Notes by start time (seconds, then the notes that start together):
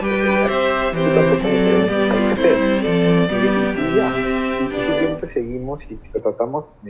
0.00 G3 G4 B4 G5
0.46 C4 C5 E5
0.92 E3 C4 G4 C5
1.41 F#3 A4 D5
1.86 G3 B3 G4
2.13 F4
2.34 A3 C4 E4 C5
2.60 G3
2.81 F3 A4 D5
3.28 G3 B3 G4
3.74 C3 C4 E5
4.23 C4
4.70 B3 D4 D5